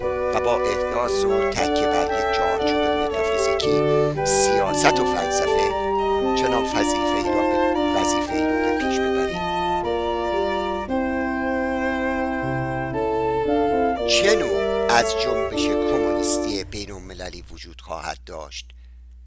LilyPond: <<
  \new Staff \with { instrumentName = "flute" } { \time 4/4 \tempo 4 = 116 d''2~ d''8 e''8 fis''4 | g''4 fis''4 e''4 d''4 | g''4 a''4 g''8 a''8 ais''4 | a''8 ais''16 a''16 ais''4 a''4 ais''4 |
g''2 a''4 ais''4~ | ais''4 g''2.~ | g''4 a''4 f''4 d''4 | e''2 d''2 | }
  \new Staff \with { instrumentName = "violin" } { \time 4/4 b'2~ b'8 cis''8 d''4 | e''4 d''4 cis''4 a'4 | b'4 d''2~ d''8 dis''8~ | dis''4 d''4 c''4 d''4 |
ais'4 dis''2 d''4~ | d''4 c''2.~ | c''4 a'2 d''4~ | d''4 cis''4 a'2 | }
  \new Staff \with { instrumentName = "horn" } { \time 4/4 fis'2 g'4 a'4~ | a'2~ a'8 g'8 fis'4 | g'4 fis'4 g'2~ | g'4 f'2. |
dis'8 f'8 g'4 f'2~ | f'4 e'2.~ | e'2 d'8 e'8 f'4 | ais'4 a'8 g'8 f'2 | }
  \new Staff \with { instrumentName = "tuba" } { \time 4/4 b2 g4 d'4 | cis'4 d'4 a4 d4 | g4 d'8 c'8 b8 a8 g4 | c'4 d'4 dis'4 d'4 |
dis'4 c'4 f4 ais4 | g4 c'2. | c4 cis'4 d'8 c'8 ais8 a8 | g4 a4 d'2 | }
>>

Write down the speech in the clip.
و با احداث و تکیه بر یک چارچوب متافیزیکی سیاست و فلسفه چنان وظیفه ای را به وظیفه ای رو به پیش ببریم. چه نوع از جنبش کمونیستی بین المللی وجود خواهد داشت؟